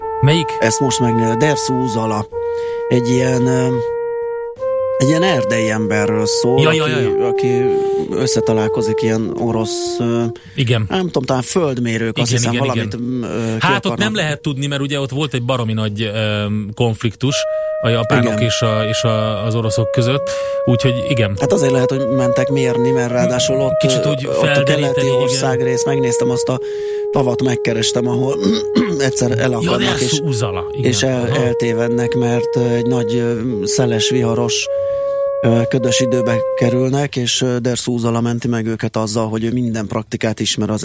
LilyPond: \new Staff \with { instrumentName = "horn" } { \time 4/4 \tempo 4 = 52 a'2 ais'2 | c''4 ais'4 g'4 a'4 | f'4 ais'2.~ | ais'2. dis''4~ |
dis''4 cis''4. b'8 cis''8 ais'8 | dis''4 cis''8 b'8 ais'4 gis'4~ | gis'2. ais'4~ | ais'4 gis'4 cis''4 c''4 | }